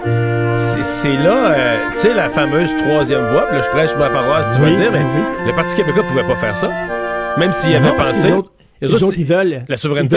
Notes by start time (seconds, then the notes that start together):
0.00 A#2 D4 F4 A#4
0.77 A#3 A#4 F5
1.14 C4 D#4
1.54 D4 F4
1.91 A#3 D4
2.30 D#4 G5
3.05 A3 F4 D5
3.11 F5
3.47 C5
3.80 A#3 D5 G5
4.56 C4 E4 C5
5.34 F3 F4 A5
6.50 D5
6.68 E5
6.87 A#3 D5 G5
7.62 C4 E4 C5
8.00 A#4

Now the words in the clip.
C'est là, euh, tu sais, la fameuse troisième voie, puis là, je prêche ma paroisse, tu Oui, vas dire, mais ben oui. le Parti québécois pouvait pas faire ça. Même s'il Mais avait non, parce que pensé. les autres, Les les autres, autres, ils veulent la Ils souveraineté.